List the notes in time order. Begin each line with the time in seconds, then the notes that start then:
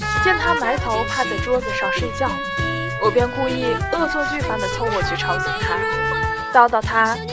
0.01 G#4
0.40 A#4
0.63 C5
0.79 C#5
1.60 C5
2.00 C#5
3.18 B4
3.61 A4
3.79 G4
3.98 F#4
4.40 B4
4.82 A4
4.98 G4
5.19 F#4
5.60 A4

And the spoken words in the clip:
见他埋头趴在桌子上睡觉，我便故意恶作剧般的凑过去吵醒他，叨叨他，